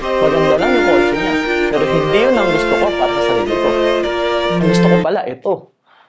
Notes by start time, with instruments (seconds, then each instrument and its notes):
0.00 cello C4, viola G4, violin C5 D#5
0.58 cello D4, viola F4, violin A#4 F5
1.13 cello D#4, viola D#4, violin G5
1.45 cello D4, viola F4
1.72 cello C4, viola G4, violin C5 D#5
2.03 cello A#3
2.31 cello A3, viola F4, violin F5
2.85 cello A#3, violin A#4 D5
3.46 cello A3, violin C5 D#5
4.03 cello A#3, violin A#4 D5
4.49 cello F3
4.61 violin A4 C5
4.91 viola D#4